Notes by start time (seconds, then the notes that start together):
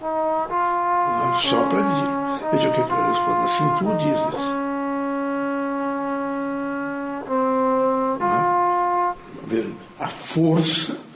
0.00 D#4
0.49 F4
1.43 C#4
2.41 D#4
2.89 F4
3.84 D#4
4.35 C#4
7.26 C4
8.20 F4